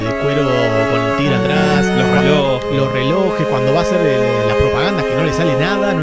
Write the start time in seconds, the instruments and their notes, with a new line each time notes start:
0.00 cello C#4, viola G#4, violin C#5 E5
1.23 cello F#3, viola A4, violin F#5
1.84 violin D#5
2.42 cello G#3, viola G#4, violin C5 D#5
4.83 cello C4